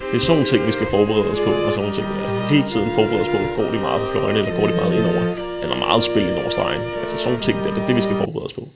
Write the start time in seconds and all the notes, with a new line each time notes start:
0.00 C4 D#4 G4 C5
0.45 A#3
0.90 G#3 G#4
1.34 F4 D5
1.78 G3 G4 A#4 D#5
2.68 D3 F4 F5
3.56 C4 G4 D#5
4.46 F3 F4 A4
5.35 A#3 A#4 D5
6.95 A3
7.38 G3 G4 D#5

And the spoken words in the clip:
Det er sådan nogle ting, vi skal forberede os på, og sådan nogle ting, vi hele tiden forberede os på, går de meget for fløjene, eller går de meget ind over, eller meget spil ind over stregen. Altså sådan ting, det er det, vi skal forberede os på.